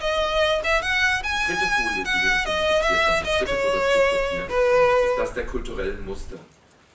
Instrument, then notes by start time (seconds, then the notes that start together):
violin
0.00 D#5
0.63 E5
0.82 F#5
1.23 G#5
2.04 F#5
2.45 D#5
2.82 E5
3.24 D#5
3.46 C#5
4.49 B4